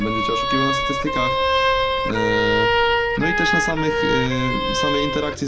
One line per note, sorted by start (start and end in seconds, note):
0.00 1.05 C#5
1.05 2.12 C5
2.13 3.20 A#4
3.20 3.74 G#4
3.75 4.29 A#4
4.29 5.35 C5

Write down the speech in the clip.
będziecie oszukiwał na statystykach. e, No i też na samych, e, samej interakcji